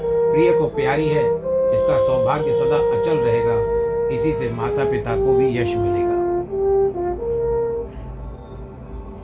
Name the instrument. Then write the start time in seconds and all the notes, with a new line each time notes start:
horn
0.00 A#4
0.73 A4
0.93 A#4
1.43 C5
2.36 A#4
4.57 G#4
5.06 G4
5.52 F4
6.48 G4
6.93 F4
7.18 A#4